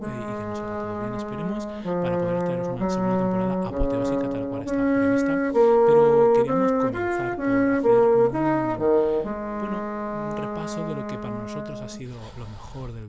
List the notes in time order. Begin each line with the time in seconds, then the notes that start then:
0.00 G#3
1.83 F3
2.79 F#3
3.69 C#3
4.64 C#4
5.53 A#3
6.45 C4
6.93 F4
7.37 C#4
7.83 A#3
8.32 D#4
8.78 D#3
9.23 G#3